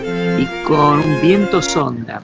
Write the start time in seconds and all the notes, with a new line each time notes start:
0.00 F3 C4 A4 F5
0.46 A#3 F4 A#4
0.72 G5
0.93 G#3 C5 G#5
1.41 C#4 F5
1.62 A#4